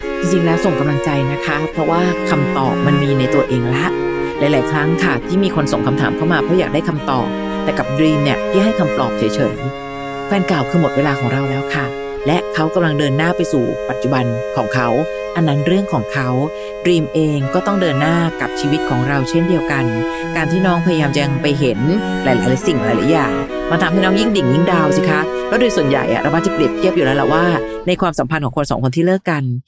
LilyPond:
<<
  \new Staff \with { instrumentName = "violin" } { \time 4/4 \tempo 4 = 69 cis''2 c''4 cis''8 c''8 | ais'2 gis'2 | dis''2. f''4~ | f''2 dis''2~ |
dis''1 | e''4 fis''4 gis''2~ | gis''4 fis''4 e''4 dis''4 | cis''4 dis''4 e''8. dis''16 cis''4 | }
  \new Staff \with { instrumentName = "violin" } { \time 4/4 gis'4 ais'4 gis'2~ | gis'4 g'4 dis'2 | ais'4 c''2 cis''4~ | cis''2 c''2~ |
c''1 | cis''4 b'2.~ | b'4 ais'4 gis'4 fis'8 gis'8 | ais'4 b'2 a'4 | }
  \new Staff \with { instrumentName = "viola" } { \time 4/4 f'2 dis'4 cis'8 dis'8 | f'4 dis'8 cis'8 c'2 | dis'4 gis'2.~ | gis'1~ |
gis'1~ | gis'4 fis'4 e'2 | dis'4 cis'4 b8 cis'8 dis'8 e'8 | fis'2 e'2 | }
  \new Staff \with { instrumentName = "cello" } { \time 4/4 cis'8 c'8 ais4 gis8 fis8 f8 dis8 | cis4 dis4 gis,4 gis4 | g4 gis4 gis,4 cis4~ | cis2 gis2~ |
gis1 | cis'4 dis'4 e'4~ e'16 e8.~ | e4 fis4 gis8 ais8 b4 | fis4 b8 a8 gis4 a4 | }
>>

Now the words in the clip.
จริงๆแล้วส่งกำลังใจนะคะ เพราะว่าคำตอบมันมีในตัวเองละหลาย ๆ ครั้งค่ะ ที่มีคนส่งคำถามเข้ามาเพราะอยากได้คำตอบแต่กับดรีมเนี่ยพี่ให้คำปลอบเฉยๆแฟนเก่าคือหมดเวลาของเราแล้วค่ะและเขากำลังเดินหน้าไปสู่ปัจจุบันของเขาอันนั้นเรื่องของเขาดรีมเองก็ต้องเดินหน้ากับชีวิตของเราเช่นเดียวกันการที่น้องพยายามจะยังไปเห็นหลาย ๆ สิ่งหลาย ๆ อย่างมันทำให้น้องยิ่งดิ่งยิ่งดาวสิคะเพราะโดยส่วนใหญ่อะเรามักจะเปรียบเทียบอยู่แล้วแหละว่าในความสัมพันธ์ของคนสองคนที่เลิกกัน